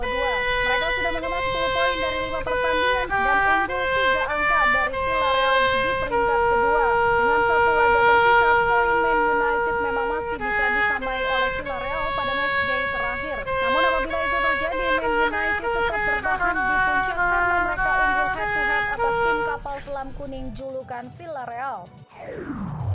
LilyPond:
\new Staff \with { instrumentName = "oboe" } { \time 4/4 \tempo 4 = 98 b'2 c''2 | b'4 g'4 c''4 d''4 | c''2 ais'2~ | ais'1~ |
ais'4 gis'4 c''4 cis''4~ | cis''2 c''4 cis''4 | c''8 ais'8 gis'8 ais'8 gis'8 fis'16 f'16 fis'4 | f'4 fis'4 gis'4 ais'4 | }